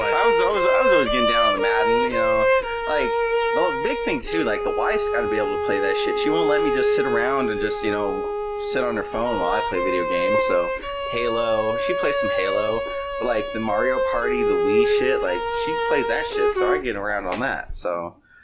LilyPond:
\new Staff \with { instrumentName = "violin" } { \time 4/4 \tempo 4 = 114 ais'4 c''4 d''4 ais'4 | c''4 ais'2. | gis'1~ | gis'1~ |
gis'4. ais'4 c''4.~ | c''8 cis''2.~ cis''8~ | cis''2 c''4 gis'4~ | gis'4 ais'2 gis'8 fis'8 | }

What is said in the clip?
I was, I was, I was always getting down on the Madden. You know, like the big thing too. Like the wife's got to be able to play that shit. She won't let me just sit around and just you know sit on her phone while I play video games. So Halo, she plays some Halo, but like the Mario Party, the Wii shit, like she plays that shit. So I get around on that. So